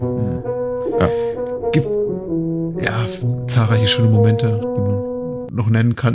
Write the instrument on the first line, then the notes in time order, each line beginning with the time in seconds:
tuba
0.00 B2
0.44 B3
0.91 A#3
1.36 B3
1.62 A#3
1.83 G#3
2.08 F#3
2.27 E3
2.75 F#3
3.21 B2
3.67 B3
4.14 A#3
4.58 B3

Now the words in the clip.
Hm. Ja. Gibt ja zahlreiche schöne Momente, die man noch nennen kann.